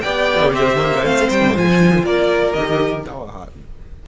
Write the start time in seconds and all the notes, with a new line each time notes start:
0.00 B3 G4 D5 G5
0.53 C4 C5 E5
0.77 A#3
1.02 A3 C4 F5
1.30 G3 G5
1.54 F3 F4 G#5
2.03 A#3 A#4 D5
2.53 D#3 G4 D#5